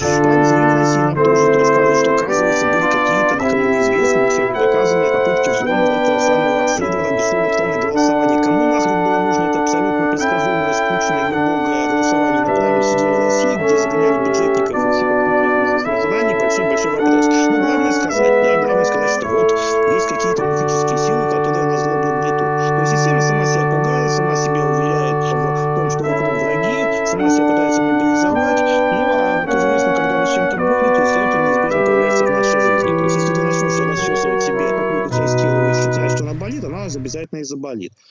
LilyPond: <<
  \new Staff \with { instrumentName = "trumpet" } { \time 4/4 \tempo 4 = 53 a'4 c''4 d''4 e''4 | fis''4 g''4 e''4 fis''4~ | fis''4 g''4 fis''4 e''4~ | e''4 d''4 e''4 fis''4 |
e''8 d''8 cis''4 d''2~ | d''2. e''4 | fis''4 g''4 fis''4 d''4 | e''8 d''8 cis''2 b'4 | }
  \new Staff \with { instrumentName = "horn" } { \time 4/4 f'4 e'4 d'4 g'4 | c''4 b'4 a'2~ | a'2. b'4 | a'8 g'8 fis'4 a'2 |
b'4 a'2.~ | a'1~ | a'4 b'4 cis''4 b'4~ | b'2 ais'4 fis'4 | }
  \new Staff \with { instrumentName = "trombone" } { \time 4/4 d'4 c'4 g'8 f'8 e'4~ | e'4 d'4 e'4 d'4~ | d'4 e'4 d'2 | cis'4 d'4 e'4 d'8 cis'8 |
b4 e'4 fis'2~ | fis'2. e'4 | d'2 cis'4 fis'4 | g'2 fis'8 e'8 dis'4 | }
  \new Staff \with { instrumentName = "tuba" } { \time 4/4 d4 a4 b4 c'8 b8 | a4 b4 cis'4 d'4~ | d'4 cis'4 d'4 g4 | a4 b4 cis'4 d'4 |
gis4 a4 d2~ | d2. cis'4 | d'4 b4 ais4 b4 | g4 e4 fis4 b,4 | }
>>